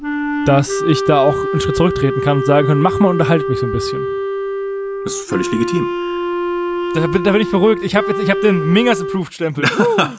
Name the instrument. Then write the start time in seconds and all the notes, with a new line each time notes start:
clarinet
0.00 D4
0.65 G4
5.27 F4
7.92 G4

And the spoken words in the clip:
dass ich da auch einen Schritt zurücktreten kann und sagen kann, mach mal, unterhaltet mich so ein bisschen. Das ist völlig legitim. Da bin, da bin ich verrückt. Ich habe jetzt, ich habe den Mingas Approved Stempel.